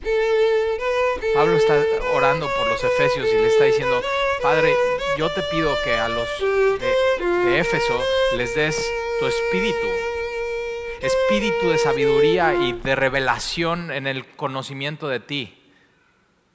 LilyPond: \new Staff \with { instrumentName = "violin" } { \time 4/4 \tempo 4 = 150 a'2 b'4 a'4~ | a'4 b'4 cis''4 b'4 | a'4. b'8 cis''4 b'4~ | b'8 cis''8 d''2. |
g'4 c''4 f'4 ais'4 | c''4 ais'2.~ | ais'2.~ ais'8 c''8~ | c''8 ais'4. a'4 f'4 | }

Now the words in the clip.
Pablo está orando por los efesios y le está diciendo, Padre, yo te pido que a los de, Éfeso les des tu espíritu. Espíritu de sabiduría y de revelación en el conocimiento de ti.